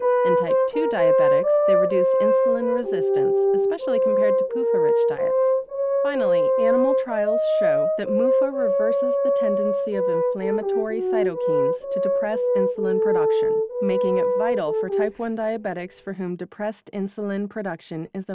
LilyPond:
\new Staff \with { instrumentName = "horn" } { \time 4/4 \tempo 4 = 127 b'4 c''8 ais'8 c''4 d''4 | c''4. b'8 g'2 | c''4. ais'4. c''4 | cis''4 c''2 dis''4~ |
dis''4 c''4 cis''2~ | cis''4 b'4 a'8 g'8 fis'4 | b'4 cis''4 b'4 a'4~ | a'4 b'2 a'8 g'8 | }